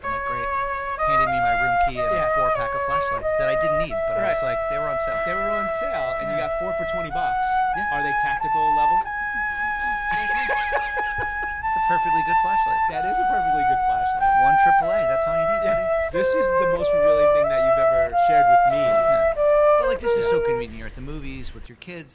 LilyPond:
\new Staff \with { instrumentName = "flute" } { \time 4/4 \tempo 4 = 93 cis''4. dis''8 f''4 dis''4 | cis''4 dis''4 e''2~ | e''2. fis''4 | gis''4 a''4 gis''2~ |
gis''2 a''2 | fis''2 g''4 e''4~ | e''4 c''4 d''4 e''4 | f''4 e''4 d''8. c''16 ais'4 | }